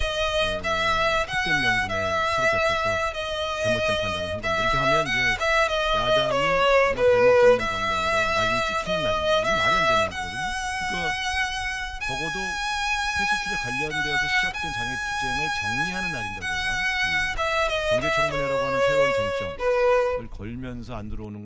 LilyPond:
\new Staff \with { instrumentName = "violin" } { \time 4/4 \tempo 4 = 95 dis''4 e''4 fis''4 e''4~ | e''4 dis''2 e''4 | fis''8 e''8 dis''4 cis''4 b'4 | e''2 dis''4 e''4 |
fis''2. gis''4~ | gis''2 fis''4 gis''4~ | gis''2 fis''4. e''8 | dis''8 e''8 cis''2 b'4 | }